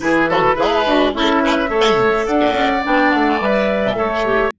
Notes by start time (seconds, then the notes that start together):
0.00 E3 E4 G#4 B4
0.29 F#4 A4
0.55 E4 G#4 B4
0.86 D4 F#4
1.13 C#4 E4 A4 E5
1.42 B4
1.68 A3 A4 C#5
2.26 D4 D5 F#5
2.52 C#4
2.83 B3 D4 G5
3.10 A3 F#5
3.40 G3 B4 E5
3.94 A3 A4 C#5
4.23 G4